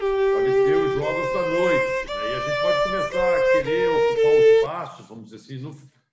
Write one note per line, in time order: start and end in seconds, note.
0.00 1.02 G4
1.02 2.05 C5
2.07 3.10 D5
3.11 3.63 C5
3.65 4.16 A#4
4.16 4.66 A4